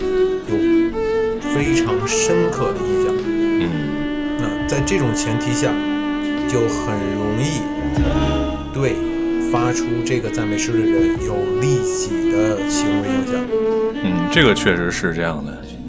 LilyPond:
\new Staff \with { instrumentName = "viola" } { \time 4/4 \tempo 4 = 129 fis'4 e'4 a'4 d'8 e'8 | fis'16 g'16 a'4 g'8 fis'4 e'4 | d'1~ | d'1~ |
d'2. e'4~ | e'2 dis'4 e'4 | fis'2 e'4 d'4 | c'8 b8 a4 d'2 | }